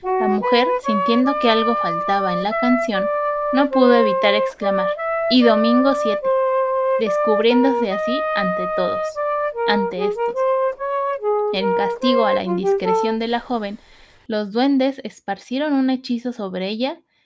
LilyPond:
\new Staff \with { instrumentName = "saxophone" } { \time 4/4 \tempo 4 = 145 fis'4 b'4 cis''4 d''4~ | d''2 e''4 d''4~ | d''4 c''2 d''4 | e''4 d''2 c''4~ |
c''4 d''4 ais'4 dis''4~ | dis''2 d''4 ais'4 | gis'8 ais'8 c''4 cis''4 gis'4 | ais'4 c''4 f'8 g'8 a'4 | }